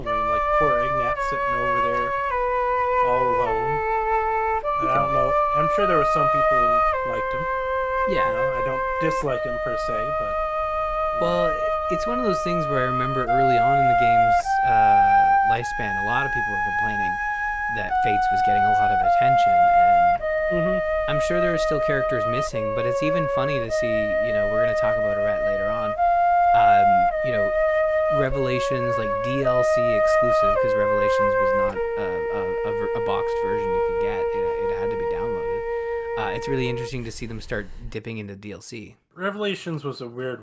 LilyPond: \new Staff \with { instrumentName = "flute" } { \time 4/4 \tempo 4 = 52 d''4 cis''4 b'4 a'4 | d''4 dis''4 c''2 | dis''2.~ dis''8 f''8~ | f''8 g''4 gis''2 fis''8~ |
fis''8 f''4 dis''2 cis''8~ | cis''8 dis''2 f''4 dis''8~ | dis''8 cis''4 dis''4 c''4 ais'8~ | ais'1 | }